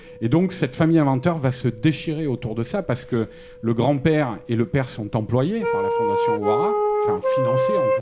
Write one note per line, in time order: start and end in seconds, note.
0.00 5.59 B4
5.59 6.38 A#4
6.38 7.18 G#4
7.22 8.00 C5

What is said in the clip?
Et donc cette famille inventeur va se déchirer autour de ça parce que le grand-père et le père sont employés par la fondation O'Hara, enfin financés en tout